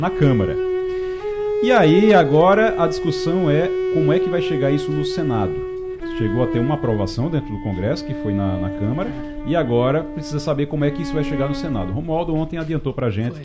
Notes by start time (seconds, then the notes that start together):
0.00 F#4
1.19 G#4
2.38 F#4
5.99 E4
7.18 D4
10.78 C#4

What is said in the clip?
Na Câmara. E aí agora a discussão é como é que vai chegar isso no Senado. Chegou a ter uma aprovação dentro do Congresso, que foi na, na Câmara, e agora precisa saber como é que isso vai chegar no Senado. Romualdo ontem adiantou para a gente foi.